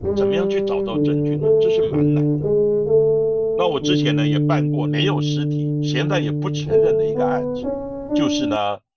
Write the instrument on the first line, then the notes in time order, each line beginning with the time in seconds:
tuba
0.03 G3
0.92 D3
1.41 A3
1.92 D3
2.42 G#3
2.85 A3
3.80 D3
6.68 A3
7.14 B3
7.63 C#4
8.09 D4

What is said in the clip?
怎么样去找到证据呢？这是蛮难的。那我之前呢也办过没有尸体，嫌犯也不承认的一个案子，就是呢。